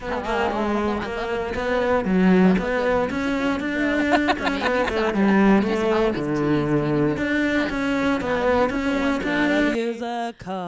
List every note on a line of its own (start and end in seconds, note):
0.01 0.25 B3
0.25 0.50 A#3
0.51 1.02 G#3
1.02 1.54 A#3
1.54 2.04 B3
2.04 2.55 F#3
2.58 3.09 B3
3.10 3.60 C#4
3.60 4.37 D4
4.38 4.60 C#4
4.60 4.86 B3
4.89 5.14 A3
5.14 5.62 G3
5.62 6.14 A3
6.15 7.17 D3
7.17 7.68 D4
7.69 8.20 C#4
8.20 8.69 B3
8.69 9.20 C#4
9.23 9.74 D4